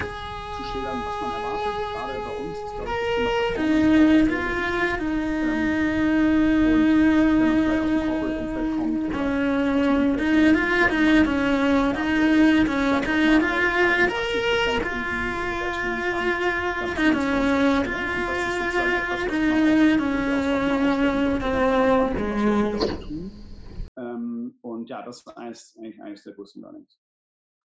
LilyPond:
\new Staff \with { instrumentName = "cello" } { \time 4/4 \tempo 4 = 84 gis'1 | ais'4 dis'4 f'4 dis'4~ | dis'1~ | dis'8. cis'4. dis'8 f'8 dis'8 cis'16~ |
cis'8. dis'4 cis'8 dis'8 f'4 ais'16~ | ais'8. f'2. dis'16 | cis'4 f'2 dis'4 | cis'2 c'4 gis4 | }